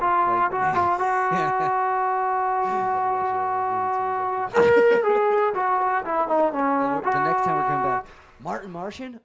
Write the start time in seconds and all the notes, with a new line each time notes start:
0.00 F4
0.51 F#4
0.74 F4
0.98 F#4
4.53 A#4
5.03 G#4
5.54 F#4
6.05 E4
6.28 D#4
6.52 C#4
7.04 F#4